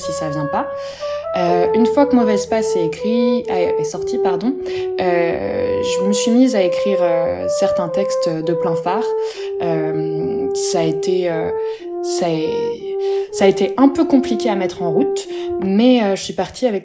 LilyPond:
\new Staff \with { instrumentName = "horn" } { \time 4/4 \tempo 4 = 122 cis''2 d''8 e''8 a'4 | b'4 a'4 b'4 a'4 | g'4 fis'2 b'4~ | b'4 c''2 d''4 |
c''4 b'4 a'4 g'4~ | g'2. a'4 | f'4 ais'4 g'4 gis'8 g'8 | f'2 g'4 f'4 | }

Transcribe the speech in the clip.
si ça vient pas. Euh, une fois que Mauvais Espace est écrit, est sorti, pardon, je me suis mise à écrire certains textes de plein phare. ça a été ça a, été un peu compliqué à mettre en route, mais euh, je suis partie avec